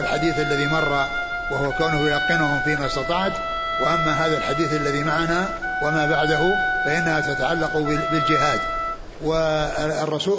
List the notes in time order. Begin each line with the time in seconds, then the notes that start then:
0.00 F5
1.69 F#5
2.82 E5
5.60 F#5
7.84 E5